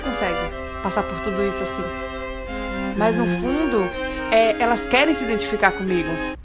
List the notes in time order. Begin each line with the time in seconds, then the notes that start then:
0.00 B3 G#4 D5 F5
0.28 G4
0.49 C4 C5 E5
2.45 G#3 C4 F5
2.70 G3
2.96 F3 F4 G#5
3.42 A#3 C#5 G5
3.91 C4 D#4 C5
4.17 A#4
4.37 C#4 G#4 F5
4.86 C#4
5.61 F#5
5.87 C4 D#4 G#5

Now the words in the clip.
consegue passar por tudo isso assim? Mas no fundo, é, elas querem se identificar comigo.